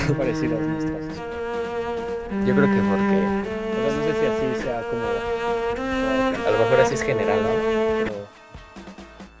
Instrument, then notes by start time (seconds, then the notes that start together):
cello
0.01 D#3
1.15 A#3
2.30 G3
3.44 A3
4.63 A#3
5.76 C4
6.35 A#3
6.90 A3